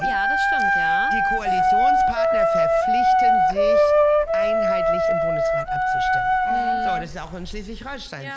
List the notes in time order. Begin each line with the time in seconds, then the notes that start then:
0.00 G5
1.42 F#5
2.14 E5
2.81 F#5
3.54 D5
4.26 E5
5.64 F#5